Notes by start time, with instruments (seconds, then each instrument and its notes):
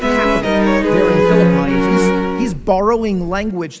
0.00 cello G#3, viola B3, violin B4 E5
0.21 viola C#4
0.41 cello G3, viola D#4, violin A#4 D#5
0.65 violin C#5
0.82 cello G#3, violin G#4 B4
1.05 cello F#3
1.23 cello F3, viola C#4
1.63 cello F#3, violin F#4 A#4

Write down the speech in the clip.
capital there in Philippi, is he's, he's borrowing language